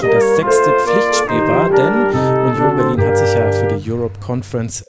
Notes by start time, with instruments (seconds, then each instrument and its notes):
0.00 tuba G3, trombone A#3, horn A#4, trumpet D#5
0.21 trumpet C#5
0.41 tuba A3, trombone F4, horn C5, trumpet C5
0.84 tuba A#3, horn A#4, trumpet D5
1.09 horn A4
1.27 tuba D#3, trombone D#4, horn G4, trumpet C5
1.49 tuba F3
1.68 tuba G3, trombone D4, trumpet A#4
2.12 tuba C3, trombone D#4, trumpet A4
2.54 tuba D3, trombone D4, horn F#4
2.76 trombone C4
2.94 tuba G2, trombone A#3, horn D4, trumpet G4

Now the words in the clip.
schon das sechste Pflichtspiel war, denn Union Berlin hat sich ja für die Europe Conference